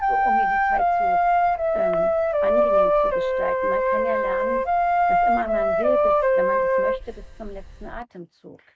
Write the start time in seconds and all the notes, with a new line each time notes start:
0.00 G5
0.78 F5
1.57 E5
2.33 D5
3.11 C5
4.65 F5
5.46 E5
5.83 D5
6.21 C5